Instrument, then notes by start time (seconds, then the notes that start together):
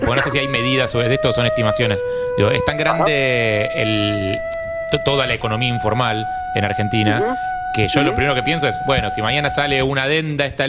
flute
0.00 C#5
0.90 D#5
1.80 B4
2.69 E5
5.38 F#5